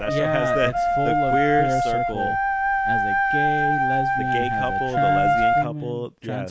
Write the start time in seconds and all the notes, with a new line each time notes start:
0.00 D#5
0.71 F5
2.13 G5
4.93 F5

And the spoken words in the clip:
That show has the, it's full the of queer, queer circle, circle. As a gay lesbian, the gay it has a couple, the lesbian woman, couple, trans